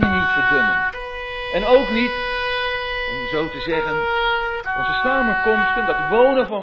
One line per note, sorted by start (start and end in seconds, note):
0.00 0.92 F#4
0.93 3.70 B4
3.70 4.63 A#4
4.64 6.49 F#4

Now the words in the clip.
die niet verdunnen. En ook niet, om zo te zeggen, onze samenkomsten, dat wonen van